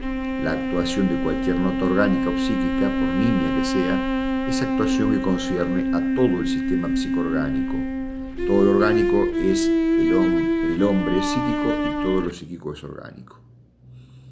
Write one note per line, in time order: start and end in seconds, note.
0.00 8.36 C4
8.37 9.33 F4
9.33 10.78 E4
10.78 12.26 D4